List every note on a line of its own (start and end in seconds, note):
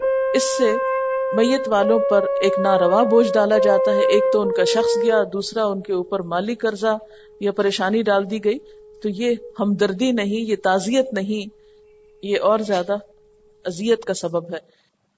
0.00 1.76 C5
1.78 3.52 C#5
3.52 4.40 C5
4.41 5.29 A#4
5.29 14.11 G#4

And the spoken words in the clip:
اس سے میت والوں پر ایک ناروا بوجھ ڈالا جاتا ہے۔ ایک تو ان کا شخص گیا، دوسرا ان کے اوپر مالی قرضہ یا پریشانی ڈال دی گئی۔ تو یہ ہمدردی نہیں، یہ تعزیت نہیں، یہ اور زیادہ اذیت کا سبب ہے۔